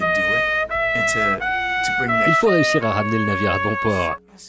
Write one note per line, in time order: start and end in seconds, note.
0.00 0.68 D#5
0.69 1.39 E5
1.40 2.08 F#5
2.08 2.43 E5
2.45 2.80 D#5
2.81 4.18 C#5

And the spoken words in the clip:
Il faut réussir à ramener le navire à bon port.